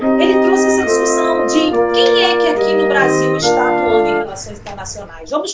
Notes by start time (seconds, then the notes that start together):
0.00 C4 D#4 G4 D#5
0.83 A3 C4 F4
1.70 A#3 D5
2.55 G3 G4 D#5
2.97 D#3 C4
3.41 A#3 D4 F4 F5
3.87 A3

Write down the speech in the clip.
ele trouxe essa discussão de quem é que aqui no Brasil está atuando em relações internacionais. Vamos